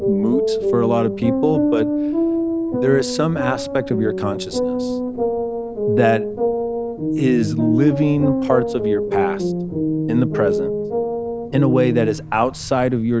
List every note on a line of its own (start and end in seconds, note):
0.00 0.30 G3
0.30 0.61 A3
0.61 1.21 G3
1.22 1.52 C4
1.53 2.12 D4
2.12 2.72 E4
2.72 3.32 B3
3.35 3.90 C#4
3.90 4.50 F#3
4.53 5.13 B3
5.17 5.75 A#3
5.75 6.36 G#3
6.37 6.98 A#3
6.98 7.58 D#3
7.58 7.86 D#4
7.86 8.17 C#4
8.20 8.48 C4
8.48 8.77 A#3
8.77 9.08 G#3
9.09 9.39 G3
9.39 9.69 F3
9.71 10.30 D#3
10.30 10.90 G#3
10.90 11.50 A#3
11.52 12.12 D#3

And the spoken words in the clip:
moot for a lot of people but there is some aspect of your consciousness that is living parts of your past in the present in a way that is outside of your